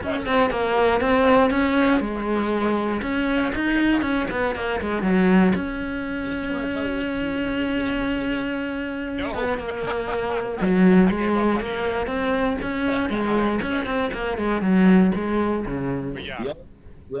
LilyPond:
\new Staff \with { instrumentName = "cello" } { \time 4/4 \tempo 4 = 119 cis'8 c'8 ais4 c'4 cis'4 | gis2 cis'4 dis'4 | cis'8 b8 ais8 gis8 fis4 cis'4~ | cis'1~ |
cis'2~ cis'8 b8 ais4~ | ais4 fis4 gis4 ais4 | c'4 cis'4 gis4 cis'8 c'8 | ais8 gis8 fis4 gis4 cis4 | }